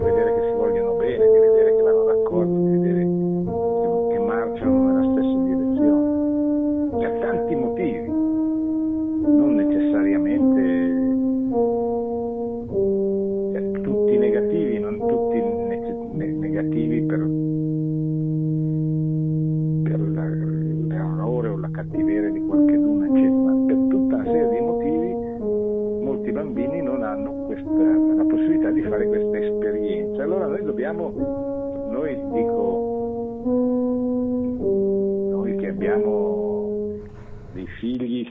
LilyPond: \new Staff \with { instrumentName = "tuba" } { \time 4/4 \tempo 4 = 52 ais4 a4 f4 ais4 | c'4 d'4 ais4 dis'4 | d'4 c'4 ais4 g4 | gis4 ais4 dis2~ |
dis2. dis'8 d'8 | c'4 ais4 gis4 cis'4 | dis'4 gis2 cis'4 | ais4 b4 g4 gis4 | }